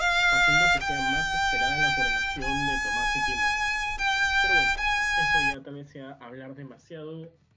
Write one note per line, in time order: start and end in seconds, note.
0.00 0.79 F5
0.80 2.38 G5
2.41 3.98 G#5
3.98 4.77 G5
4.77 5.54 G#5